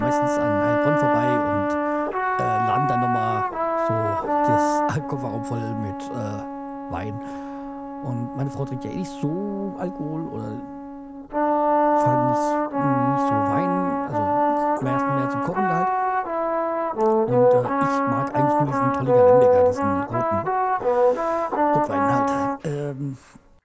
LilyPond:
\new Staff \with { instrumentName = "trombone" } { \time 4/4 \tempo 4 = 85 d'2. fis'4~ | fis'4 e'4 d'4 cis'4~ | cis'1~ | cis'1 |
d'2 cis'2 | d'4 cis'4 fis'4 e'4 | a8 b8 cis'4 d'8 cis'8 b4 | cis'8 e'8 fis'8 b8 e'8 d'8 cis'4 | }